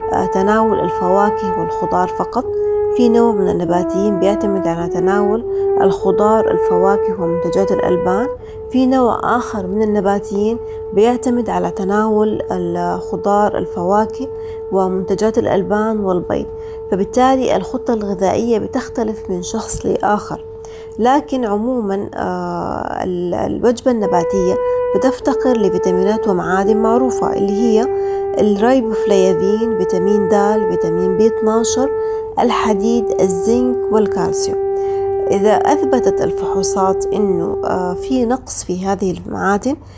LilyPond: \new Staff \with { instrumentName = "horn" } { \time 4/4 \tempo 4 = 50 a'2 gis'4 e'4 | fis'8 g'8 a'4 b'4 a'4~ | a'1~ | a'1~ |
a'1 | b'4 a'4 g'2 | a'2. g'4~ | g'1 | }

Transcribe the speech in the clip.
تناول الفواكه والخضار فقط في نوع من النباتيين بيعتمد على تناول الخضار الفواكه ومنتجات الألبان. في نوع آخر من النباتيين بيعتمد على تناول الخضار الفواكه ومنتجات الألبان والبيض. فبالتالي الخطة الغذائية بتختلف من شخص لآخر. لكن عموما آه، الوجبة النباتية بتفتقر لفيتامينات ومعادن معروفة اللي هي الرايبوفليافين فيتامين د فيتامين بي 12 الحديد الزنك والكالسيوم. إذا أثبتت الفحوصات أنه آه، في نقص في هذه المعادن